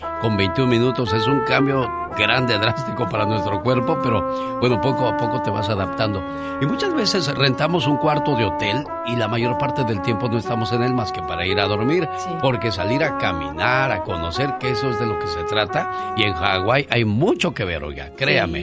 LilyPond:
\new Staff \with { instrumentName = "trombone" } { \time 4/4 \tempo 4 = 115 e'2 a'4 g'8 f'8 | e'2 d'4 c'4~ | c'4 d'2 cis'4~ | cis'2. d'4~ |
d'4 e'4 d'4 cis'4 | fis'2 gis'4 fis'4 | e'8 dis'8 cis'4 dis'4 e'8 fis'8 | gis'2 fis'2 | }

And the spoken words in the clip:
con 21 minutos. Es un cambio grande, drástico para nuestro cuerpo, pero bueno, poco a poco te vas adaptando. Y muchas veces rentamos un cuarto de hotel y la mayor parte del tiempo no estamos en él más que para ir a dormir, Sí. porque salir a caminar, a conocer, qué porque eso es de lo que se trata. Y en Hawái hay mucho que ver, oiga, créame.